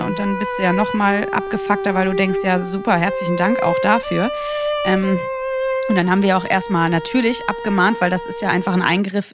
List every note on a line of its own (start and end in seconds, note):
0.00 1.00 B4
1.03 3.02 G4
3.02 4.02 C5
4.03 5.01 D5
5.01 6.01 C5
6.02 9.00 A#4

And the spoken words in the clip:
Mhm. Und dann bist du ja noch mal abgefuckter, weil du denkst, ja, super, herzlichen Dank auch dafür. Ähm, und dann haben wir auch erstmal natürlich abgemahnt, weil das ist ja einfach ein Eingriff